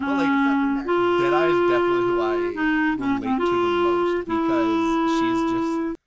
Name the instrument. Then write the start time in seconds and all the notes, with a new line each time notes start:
clarinet
0.00 C#4
0.85 F4
2.54 D#4
2.97 C#4
3.22 C4
3.38 F4
4.26 E4